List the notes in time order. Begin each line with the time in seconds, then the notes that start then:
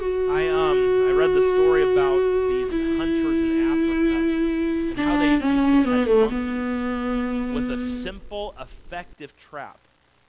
0.00 F#4
2.71 E4
4.97 D4
5.41 C#4
5.85 B3
6.07 A3
6.29 B3